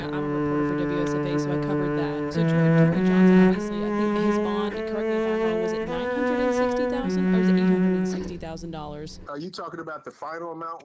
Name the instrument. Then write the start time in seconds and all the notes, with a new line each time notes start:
cello
0.00 D3
2.33 E3
2.94 F#3
3.53 G#3
4.73 A3
5.87 B3
7.03 F#3